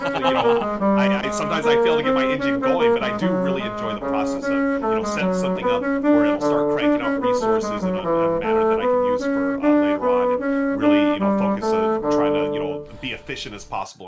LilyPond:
\new Staff \with { instrumentName = "bassoon" } { \time 4/4 \tempo 4 = 150 cis'8 c'8 ais8 gis8 g4 gis4 | ais4 c'4 cis'8 c'8 ais8 gis8 | fis4 gis4 cis4 cis'4 | a8 gis8 fis4 b8 cis'8 d'4 |
d4 d'8 cis'8 b8 a8 gis8 fis8 | e4 a4 b4 cis'4 | d'4 b4 cis'4 d'4 | g4 a4 d2 | }